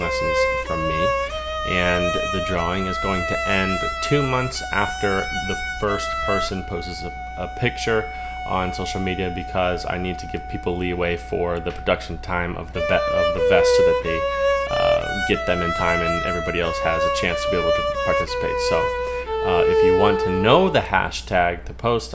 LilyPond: \new Staff \with { instrumentName = "violin" } { \time 4/4 \tempo 4 = 92 c''4 cis''4 dis''2 | e''2. fis''4~ | fis''4 e''4 fis''2~ | fis''1~ |
fis''2.~ fis''8 d''8~ | d''8 b'4 cis''4 d''8 fis''8 e''8~ | e''4. cis''4 d''4 cis''8 | b'4. a'2~ a'8 | }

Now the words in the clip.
lessons from me. And the drawing is going to end two months after the first person posts a, a picture on social media because I need to give people leeway for the production time of the vet, of the vest so that they uh, get them in time and everybody else has a chance to be able to participate. So, uh, if you want to know the hashtag to post